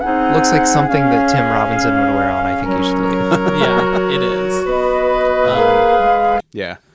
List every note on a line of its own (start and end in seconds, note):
0.00 0.88 C4
0.00 0.87 D#4
0.00 2.63 G#4
0.00 0.88 F#5
0.87 3.52 C#4
0.87 1.76 C#4
0.87 2.64 F5
1.78 2.66 C#3
2.63 4.64 F#3
2.63 4.62 A#4
2.63 4.67 C#5
3.56 5.52 F#4
4.64 5.52 B3
4.64 6.40 B4
4.64 5.52 D#5
5.52 5.98 A#3
5.52 6.40 G#4
5.52 6.40 F5
5.98 6.40 G#3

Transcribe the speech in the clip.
looks like something that Tim Robinson would wear on. I think you should leave. yeah, it is. yeah.